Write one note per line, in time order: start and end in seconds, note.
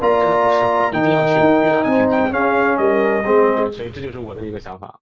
0.00 0.92 A#3
0.00 0.93 F4
0.00 0.93 D5
0.00 0.93 A#5
0.92 1.39 D#3
0.92 2.30 D#4
0.92 1.85 A#4
0.92 1.83 G5
1.40 1.85 D#4
1.83 2.32 C4
1.83 2.31 C5
1.83 2.06 G#5
2.11 2.32 G5
2.30 3.23 C#4
2.30 2.78 C#4
2.30 2.78 G#4
2.30 2.77 F5
2.77 3.24 G3
2.77 3.24 A#4
2.77 3.70 D#5
3.24 3.73 G#3
3.24 3.72 C4
3.24 3.71 G#4